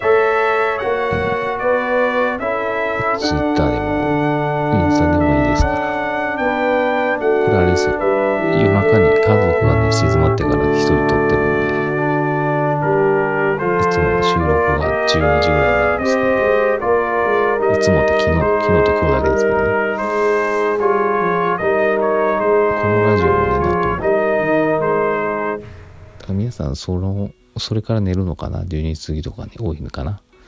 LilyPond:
<<
  \new Staff \with { instrumentName = "trumpet" } { \time 4/4 \tempo 4 = 75 e''4 fis''4 d''4 e''4 | fis''2~ fis''8 e''8 fis''4 | g''4 fis''4 e''2~ | e''4 d''2. |
ais'4 c''4 d''8 dis''8 f''4 | dis''4 d''4 dis''4 c''4 | ais'4 c''4 cis''4 dis''8 cis''8 | c''4. cis''8 dis''4 c''4 | }
  \new Staff \with { instrumentName = "horn" } { \time 4/4 cis''2 b'4 a'4~ | a'1 | b'4 fis'4 b'8 g'8 a'4~ | a'8 g'8 fis'2. |
g'4 a'4 ais'4 d''4 | c''4 ais'2 gis'4 | ais'4 gis'2 ais'4 | gis'2 ais'4. gis'8 | }
  \new Staff \with { instrumentName = "trombone" } { \time 4/4 a'4 fis'2 e'4 | d'1~ | d'2.~ d'8 b8 | cis'4 a2 d'4~ |
d'4 f'4. g'8 gis'4 | g'4 f'4 dis'2~ | dis'2 f'4 dis'4~ | dis'4 f'4 dis'2 | }
  \new Staff \with { instrumentName = "tuba" } { \time 4/4 a4 ais4 b4 cis'4 | d'4 d4 d'4 cis'4 | b4 a4 g8 e8 a4 | a,4 d2. |
g4 f4 ais4. b8 | c'8 gis8 ais8 gis8 g4 gis4 | g4 gis4 g8 f8 g4 | gis4 g8 f8 g8 dis8 gis4 | }
>>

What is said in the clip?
うん。ツイッターでも。インスタでもいいですから。これあれですよ。夜中に家族がね静まってから一人撮ってるんで。いつも収録が12時ぐらいになるんですけど。いつもって昨日昨日と今日だけですけどね。このラジオもねなんかも う皆さんそのそれから寝るのかな？12時過ぎとかに多いのかな？